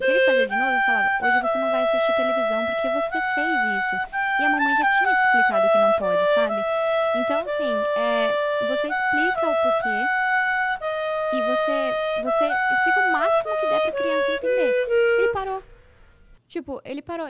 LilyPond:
\new Staff \with { instrumentName = "clarinet" } { \time 4/4 \tempo 4 = 125 c''4 g''4. fis''8 e''4~ | e''2~ e''8 fis''4.~ | fis''8 g''4 a''8 g''8 fis''4 e''8~ | e''8 d''4 e''2 d''8~ |
d''2~ d''8 fis''4 e''8~ | e''8 fis''2 dis''4.~ | dis''4. e''8 fis''4. e''8 | dis''4 cis''4 b'4 ais'4 | }